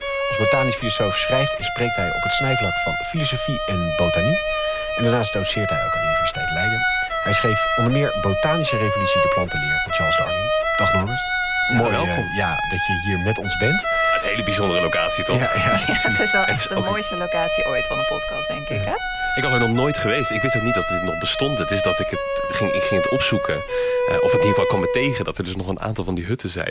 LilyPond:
\new Staff \with { instrumentName = "violin" } { \time 4/4 \tempo 4 = 76 cis''4 dis''4 f''2 | dis''2. e''4 | fis''4 e''4 dis''4 cis''4 | fis''8 e''8 dis''8 e''8 fis''4 gis''4~ |
gis''4 fis''8 e''8 dis''4. e''8 | fis''4 dis''2. | fis''4 e''2 dis''4 | cis''2 b'2 | }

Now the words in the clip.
Als botanisch filosoof schrijft en spreekt hij op het snijvlak van filosofie en botanie. En daarnaast doceert hij ook aan de Universiteit Leiden. Hij schreef onder meer Botanische Revolutie de plantenleer van Charles Darwin. Dag Norbert. Ja, Mooi welkom. ja, dat je hier met ons bent. Het hele bijzondere locatie, toch? Ja, ja, het is wel echt de mooiste locatie ooit van een podcast, denk ik. Hè? Ik was er nog nooit geweest. Ik wist ook niet dat dit nog bestond. Het is dat ik het ging, ik ging het opzoeken. Uh, of in ieder geval kwam me tegen dat er dus nog een aantal van die hutten zijn.